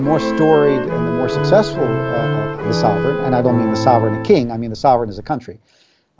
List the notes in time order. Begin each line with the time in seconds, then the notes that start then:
0.00 A3 C4 E4 C5
0.47 D4 F#4
0.86 E3 E4 G#4 B4
1.31 D3
1.73 C3 A4 C5
2.15 D3
2.57 E3 D4 G#4 B4
3.02 C4
3.44 A2 E4 A4